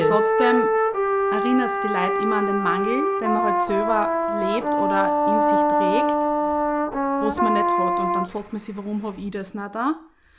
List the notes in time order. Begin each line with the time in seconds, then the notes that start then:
0.00 A4
0.94 G4
3.23 F4
3.68 E4
4.60 D4
6.93 C#4
7.36 F4